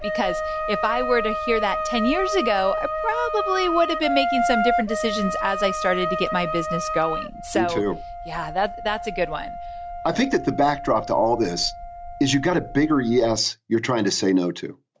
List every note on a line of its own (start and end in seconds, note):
0.00 4.01 D#5
4.01 4.82 F5
4.86 7.26 D#5
7.26 13.35 F5